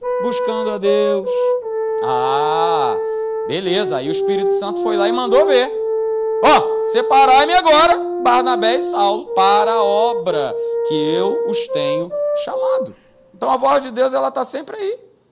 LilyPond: \new Staff \with { instrumentName = "horn" } { \time 4/4 \tempo 4 = 149 b'2 cis''4 b'4 | a'1~ | a'4 fis'4 g'4. f'8~ | f'4 g'4 a'2~ |
a'2. f'4~ | f'2. ais'4~ | ais'4. a'8 ais'2~ | ais'4 c''4 d''4 c''4 | }